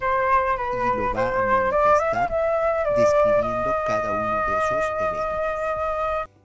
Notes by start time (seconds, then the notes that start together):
0.01 C5
0.57 B4
1.16 C5
1.71 D5
1.99 E5
2.13 F5
2.29 E5
2.84 D5
3.42 D#5